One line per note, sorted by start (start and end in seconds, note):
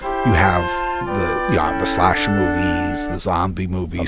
0.00 0.51 E4
0.00 0.51 G4
0.00 1.05 C5
0.00 0.55 G5
0.51 1.04 F4
0.51 1.58 F4
0.51 1.06 A5
1.05 1.59 B3
1.05 1.58 D5
1.05 2.11 G5
1.58 2.12 C#4
1.58 2.12 E4
1.58 3.17 A4
2.11 3.18 D4
2.11 3.17 F#5